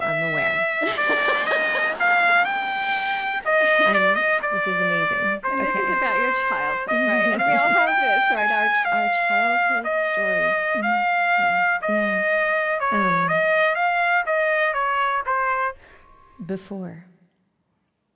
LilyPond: \new Staff \with { instrumentName = "trumpet" } { \time 4/4 \tempo 4 = 122 e''2 d''4 dis''4 | f''4 g''2 dis''4 | d''8 dis''8 d''2 c''4~ | c''2 dis''4 f''4 |
g''4 gis''4 f''2 | dis''2 f''2 | dis''2 cis''4 dis''4 | f''4 dis''4 cis''4 c''4 | }